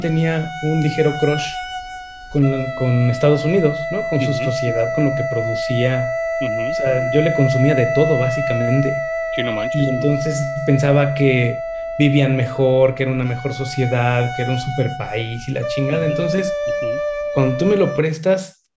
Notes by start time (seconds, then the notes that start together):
0.00 F#5
2.41 E5
13.24 F#5
15.61 D5